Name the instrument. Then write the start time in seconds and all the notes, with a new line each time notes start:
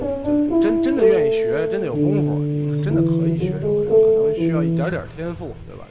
tuba
0.00 C#4
0.24 D4
0.50 E4
0.96 A3
1.92 D3
2.90 E3
3.40 F#3
3.61 G#3
3.89 A3
4.37 E3